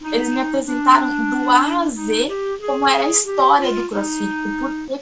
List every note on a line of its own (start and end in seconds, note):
0.00 0.63 D#4
0.63 1.93 D4
1.93 2.25 D#4
2.26 2.59 G4
2.59 3.24 G#4
3.24 3.57 G4
3.57 3.90 F4
3.90 4.87 D#4